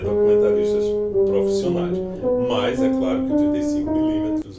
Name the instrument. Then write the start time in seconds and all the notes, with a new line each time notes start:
tuba
0.02 G#3
1.11 G3
1.64 F3
1.90 F#3
2.22 B3
2.76 C4
3.29 D4
3.86 D#4